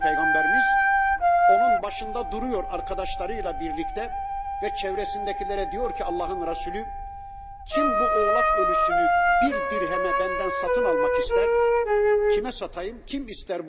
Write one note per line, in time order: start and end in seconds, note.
0.00 1.19 G5
1.19 1.78 F5
1.78 7.71 G5
7.71 8.89 D#5
8.89 9.48 F5
9.50 10.66 C#5
10.66 11.25 B4
11.29 11.85 A#4
11.85 12.44 G#4